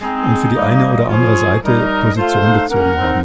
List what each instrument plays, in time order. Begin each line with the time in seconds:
0.00 bassoon G#3, clarinet C4, oboe D#4, flute G#4
0.54 bassoon G3, clarinet A#3, flute D#5
1.05 bassoon F3, clarinet F4, oboe G#4, flute C#5
1.63 bassoon G3, clarinet D#4, oboe A#4, flute D#5
2.15 bassoon A3, clarinet F4, oboe C5, flute F5
2.42 clarinet D#4
2.68 bassoon A#3, clarinet C#4, oboe A#4, flute F#5
2.97 bassoon C4, clarinet D#4